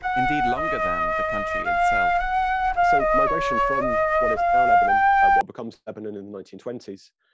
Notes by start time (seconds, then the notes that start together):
0.01 F#5
0.55 D#5
1.64 F5
2.19 F#5
2.75 F5
2.99 D#5
3.27 C#5
3.81 D#5
4.35 F5
4.87 G5